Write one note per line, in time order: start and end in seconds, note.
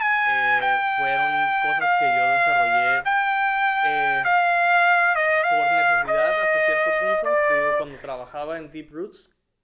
0.00 0.61 G#5
0.61 1.80 G5
1.80 3.02 F5
3.04 4.24 G5
4.24 5.15 F5
5.15 5.43 D#5
5.43 6.04 F5
6.07 7.24 D#5
7.24 7.85 D5